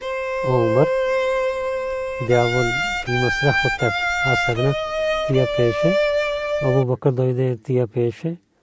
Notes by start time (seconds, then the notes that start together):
0.01 C5
2.29 F5
3.06 G5
3.78 F5
4.56 D#5
5.34 D5